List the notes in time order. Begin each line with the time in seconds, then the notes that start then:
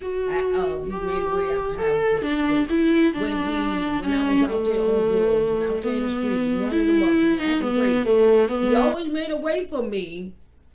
0.01 F#4
0.90 G4
1.78 A4
2.22 D4
2.69 E4
3.13 D4
4.03 C#4
4.48 A3
5.83 B3
6.71 E4
7.38 D#4
7.60 B3
8.05 A3
8.48 B3